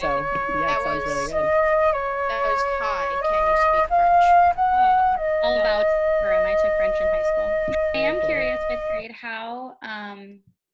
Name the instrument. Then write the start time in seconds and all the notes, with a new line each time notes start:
flute
0.00 C#5
1.30 D#5
1.92 C#5
3.22 D#5
3.89 F5
4.55 F#5
5.16 D#5